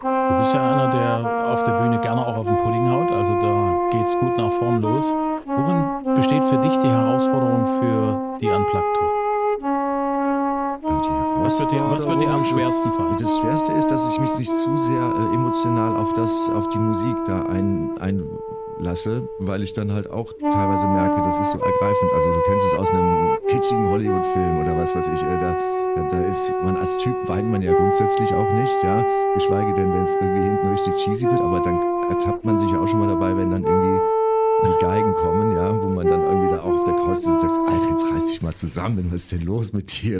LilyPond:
\new Staff \with { instrumentName = "saxophone" } { \time 4/4 \tempo 4 = 50 c'4 ais4 f'2 | dis'8 cis'8 c'2 gis'4 | cis'4 dis'4 e'4 dis'4 | e'2. a'4~ |
a'4 d'4 b'4 a'8 g'8 | fis'2. g'4~ | g'2 f'4 e'4 | a'2 g'8 f'8 e'4 | }